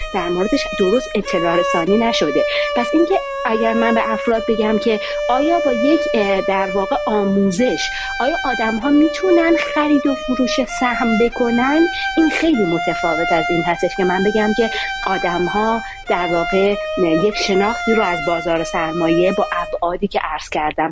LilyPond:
\new Staff \with { instrumentName = "violin" } { \time 4/4 \tempo 4 = 97 dis''2 cis''4 d''4~ | d''4 cis''2 d''4~ | d''1~ | d''16 g''2 d''4.~ d''16~ |
d''16 dis''4 f''4 g''4.~ g''16~ | g''16 f''2 g''4.~ g''16~ | g''2 f''4 dis''4 | f''2 dis''2 | }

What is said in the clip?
در موردش درست اطلاع رسانی نشده. پس اینکه اگر من به افراد بگم که آیا با یک در واقع آموزش آیا آدم ها می‌تونن خرید و فروش سهم بکنن؟ این خیلی متفاوت از این هستش که من بگم که آدم ها در واقع یک شناختی رو از بازار سرمایه با ابعادی که عرض کردم